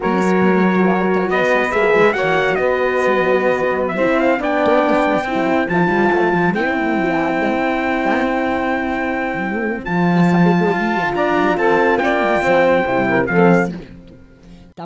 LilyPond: <<
  \new Staff \with { instrumentName = "trumpet" } { \time 4/4 \tempo 4 = 140 cis''2. dis''4 | e''4 fis''4 dis''2~ | dis''4 e''8. f''8 g''4.~ g''16~ | g''4~ g''16 a''2 g''8.~ |
g''1~ | g''2. a''4~ | a''2 ais''4 a''4 | g''2. f''4 | }
  \new Staff \with { instrumentName = "saxophone" } { \time 4/4 ais'2. b'4~ | b'4 cis''4 b'2~ | b'4~ b'16 c''4 d''4.~ d''16~ | d''16 c''2.~ c''8.~ |
c''1~ | c''1~ | c''2 d''4 a'4 | d''4 c''4. ais'8 a'4 | }
  \new Staff \with { instrumentName = "horn" } { \time 4/4 fis'1 | gis'4 fis'2.~ | fis'4~ fis'16 e'4 d'4.~ d'16~ | d'16 e'4 f'2 e'8.~ |
e'1~ | e'2. f'4~ | f'1~ | f'2 e'4 c'4 | }
  \new Staff \with { instrumentName = "cello" } { \time 4/4 fis2. b4 | ais8 gis8 ais4 b2~ | b4~ b16 c'4 b4.~ b16~ | b16 c'4 f8 g8 a8 f8 c'8.~ |
c'1~ | c'2. f4~ | f4 f'4 d'4 c'4 | ais4 c'4 c4 f4 | }
>>